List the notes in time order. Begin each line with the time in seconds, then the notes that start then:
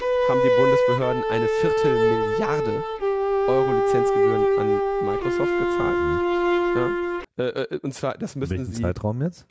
0.00 B4
1.00 A4
2.99 G4
5.21 F4